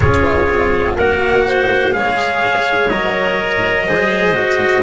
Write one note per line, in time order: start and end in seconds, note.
0.00 0.47 C#4
0.00 0.98 F4
0.00 0.95 G#4
0.00 0.95 C#5
0.48 0.96 C4
0.95 1.94 A#3
0.95 1.91 F#4
0.95 1.44 A#4
0.95 1.93 F#5
1.47 1.95 C5
1.91 2.91 G#3
1.91 2.87 G#4
1.91 3.86 C#5
1.91 2.89 F5
2.89 3.87 F#3
2.89 3.88 A#4
2.89 4.82 D#5
3.86 4.82 G#3
3.86 4.34 G#4
3.86 4.82 C5
4.34 4.82 F#4